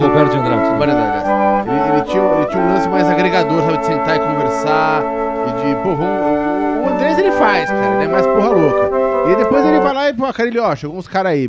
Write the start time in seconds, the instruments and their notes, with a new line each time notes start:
0.00 bassoon D4, horn F#4, saxophone A4, flute D5
0.39 bassoon C#4, horn E4, flute E5
0.81 horn D4, bassoon D4, flute F#5
1.22 bassoon G3, saxophone B4, flute G5
1.63 bassoon A3, horn C#4, saxophone A4, flute F#5
2.05 bassoon B3, horn D4, saxophone F#4, flute D5
2.47 bassoon C#4, horn E4, saxophone A4, flute E5
2.57 flute G5
2.88 bassoon D4, horn D4, flute F#5
3.28 bassoon A3, horn C#4, flute E5
5.97 horn D4, bassoon D4, flute F#5
6.81 bassoon F#3, flute A5
7.22 bassoon B3, saxophone G4, flute G5
7.65 bassoon G3, horn G4, saxophone B4
8.04 bassoon C4, saxophone C5, flute E5
8.47 bassoon B3, saxophone D5, flute D5
8.90 bassoon C4, saxophone C5, flute E5
9.11 bassoon B3
9.28 bassoon A3, horn A4
9.51 bassoon D#4, flute F#5
9.62 bassoon F#3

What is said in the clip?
Roberto de Andrade. Roberto Andrade, aliás. Ele, ele, tinha, ele tinha um lance mais agregador, sabe? De sentar e conversar e de, pô, vamos... O, o Andrés, ele faz, cara. Ele é mais porra louca. E aí depois ele vai lá e, pô, cara, ele, ó, chegou uns caras aí,